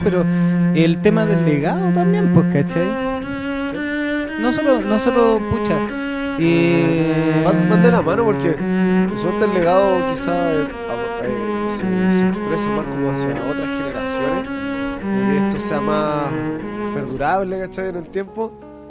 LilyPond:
\new Staff \with { instrumentName = "cello" } { \time 4/4 \tempo 4 = 112 f2 e4 f4~ | f4 c'4 cis'4 d'4 | dis'4 c'4 gis4 cis'4 | cis4 dis4 f4 cis4 |
fis4 gis4 c'4 cis'4 | ais4 gis4 fis4 gis4 | cis4 cis'4 c'4 cis'4 | g4 gis4 dis4 gis4 | }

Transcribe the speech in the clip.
pero el tema del legado también, pues, ¿cachai? Sí. Nosotros, nosotros, pucha, eh, Van, van de la mano porque eso el legado quizá eh, eh, se, se expresa más como hacia otras generaciones, como que esto sea más perdurable, ¿cachai? En el tiempo,